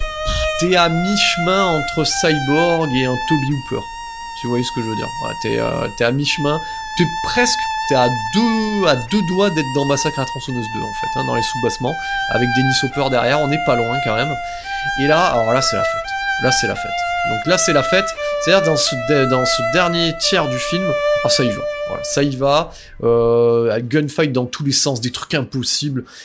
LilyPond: \new Staff \with { instrumentName = "violin" } { \time 4/4 \tempo 4 = 86 dis''4 f''2 g''4 | a''4 ais''2.~ | ais''4 a''2.~ | a''4 ais''2 a''4~ |
a''4 g''4. f''4.~ | f''4 g''4 e''4 g''4 | f''4 e''4 d''4 e''4~ | e''4 d''2. | }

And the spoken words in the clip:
t'es à mi-chemin entre Cyborg et un Toby Hooper. Si vous voyez ce que je veux dire. t'es, euh, à mi-chemin. T'es presque. T'es à deux, à deux doigts d'être dans Massacre à tronçonneuse 2, en fait, hein, dans les sous-bassements, avec Dennis Hopper derrière, on n'est pas loin quand même. Et là, alors là, c'est la fête. Là, c'est la fête. Donc là, c'est la fête. C'est-à-dire, dans ce, dans ce dernier tiers du film, ah, ça y va. Voilà, ça y va. Euh, gunfight dans tous les sens, des trucs impossibles.